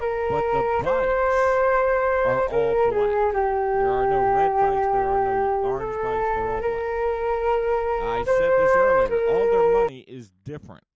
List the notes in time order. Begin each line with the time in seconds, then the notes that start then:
0.00 A#4
0.85 C5
2.51 A#4
2.91 G#4
3.33 G4
5.79 A4
6.61 A#4
8.25 C5
9.09 A#4